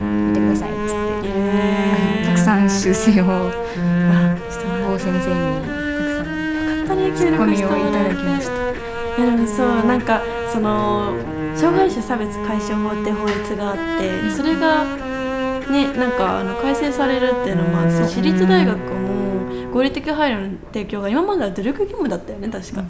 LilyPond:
\new Staff \with { instrumentName = "cello" } { \time 4/4 \tempo 4 = 96 gis,4 gis4 g4. f8 | g8 a8 ais4 f4 ais4 | c'4 d'4 dis'4 dis4 | gis4 cis'8 b8 ais4 gis4 |
ais4 ais,4 dis4 gis4~ | gis2 e'8 dis'8 cis'4 | c'4 cis'8 b8 ais4 b4 | e4 fis4 b,2 | }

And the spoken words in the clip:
見てくださいっつって、えー、たくさん修正をあした。先生にたくさんよかったね協力してもらえて。いただきました。えでもそうなんかその障害者差別解消法って法律があって、うん。それがねなんかあの改正されるっていうのもあって私立大学も合理的配慮の提供が今までは努力義務だったよね確か、うん。